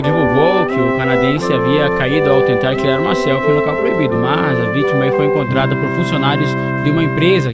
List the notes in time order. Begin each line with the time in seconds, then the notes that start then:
0.00 B3 D4 G4 D5
0.68 C4 E5
1.01 B3
1.36 F3 C4 A4 D5
2.04 G3 B3 G4
2.72 C4 E5
3.06 B3
3.42 A3 A4
3.77 G3
4.10 F3 D5
4.77 G3 B3 G4
5.12 C5
5.46 C3 G3 E4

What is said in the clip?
divulgou que o canadense havia caído ao tentar tirar uma selfie em local proibido, mas a vítima foi encontrada por funcionários de uma empresa